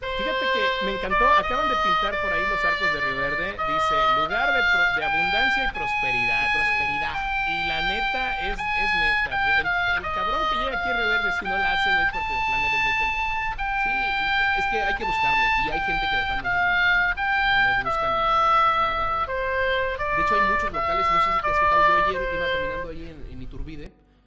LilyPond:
\new Staff \with { instrumentName = "oboe" } { \time 4/4 \tempo 4 = 84 c''4. d''8 dis''4 d''4~ | d''4 dis''4 f''4 g''4 | gis''2 g''2 | gis''4 g''8 f''8 dis''4 f''4 |
g''4 a''2 g''4~ | g''4 a''4 g''4 f''4 | g''4 e''2 c''4 | d''4 e''4 d''4 c''4 | }